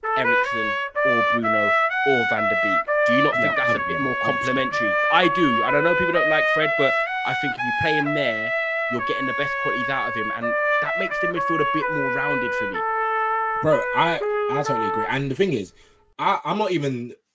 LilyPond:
\new Staff \with { instrumentName = "trumpet" } { \time 4/4 \tempo 4 = 127 a'8 b'8 cis''4 d''4 e''4 | fis''4 e''4 d''4 e''8 d''8 | cis''2 d''4 cis''4 | b'4 dis''4 e''4 fis''4 |
gis''4 e''2 cis''4~ | cis''2 d''4 e''8 d''8 | cis''4 b'2 a'4~ | a'4 b'4 gis'4 a'4 | }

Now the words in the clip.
Eriksen or Bruno or Van der Beek. Do you not think Yeah, that's a I'd- bit more 100%. complementary? I do. And I know people don't like Fred, but I think if you play him there, you're getting the best qualities out of him. And that makes the midfield a bit more rounded for me. bro. I I totally agree. And the thing is, I, I'm not even